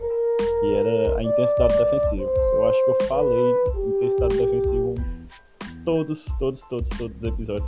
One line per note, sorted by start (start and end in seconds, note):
0.00 1.22 A#4
1.22 2.16 D5
2.17 3.11 C5
3.11 3.73 B4
3.74 4.99 G4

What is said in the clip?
que era a intensidade defensiva. Eu acho que eu falei de intensidade defensiva em todos, todos, todos, todos os episódios